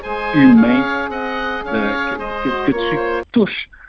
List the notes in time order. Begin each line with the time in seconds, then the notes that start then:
0.00 G#3 G#4 C5 G#5
0.56 C#4 C#5 F5
1.08 C4 D#5 F#5
1.63 C#4 C#5 F5
2.18 G#3 C5 D#5
2.45 F#4
2.70 A#3 F4 C#5
2.95 C5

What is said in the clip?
humain, de, que, que, tu touches